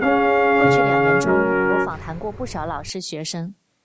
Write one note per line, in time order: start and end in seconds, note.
0.00 0.63 C#4
0.00 1.90 C#4
0.00 1.25 G#4
0.00 1.25 F5
0.63 1.24 C#3
1.24 1.86 F#3
1.24 1.89 F#4
1.24 1.89 A#4